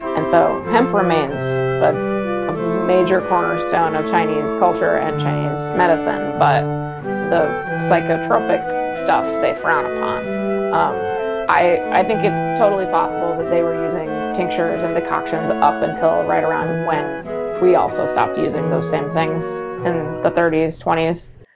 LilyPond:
<<
  \new Staff \with { instrumentName = "flute" } { \time 4/4 \tempo 4 = 94 c''4. d''8 e''4 d''4 | c''4 d''4 cis''2 | fis''2. g''4~ | g''4 fis''4 e''4 dis''4 |
e''4 fis''8 e''8 fis''4 g''4 | fis''4 e''4 fis''4 e''8 fis''8~ | fis''2 gis''4 e''4 | dis''4 cis''2 b'4 | }
  \new Staff \with { instrumentName = "clarinet" } { \time 4/4 g'4 a'8 b'8 c''4 b'4 | a'4 b'4 a'2~ | a'2. g'8 a'8 | b'4 c''8 b'4 a'8 b'4~ |
b'4 c''4 b'2~ | b'8 a'8 g'4 c''8 b'4. | cis''4 b'2 gis'4 | fis'4 gis'4 fis'2 | }
  \new Staff \with { instrumentName = "horn" } { \time 4/4 e'4 f'4 g'4. f'8 | e'4 f'4 e'2 | d'2. b4 | e'4. dis'8 e'4 fis'4 |
g'4 a'4 dis'4 e'4 | dis'4 e'4 dis'4 e'4~ | e'4 dis'4 e'4 b8 cis'8 | dis'8 cis'16 b8. ais16 gis16 ais4 dis'4 | }
  \new Staff \with { instrumentName = "double bass" } { \time 4/4 c'4 f4 c4 g4 | a4 gis4 a2 | d4 d'4 d4 g8 fis8 | e4 a8 b8 c'4 b8 a8 |
g4 fis8 c'8 b8 a8 e4 | b4 c'8 b8 a4 gis4 | a4 b4 e8 fis8 gis8 ais8 | b4 e4 fis4 b,4 | }
>>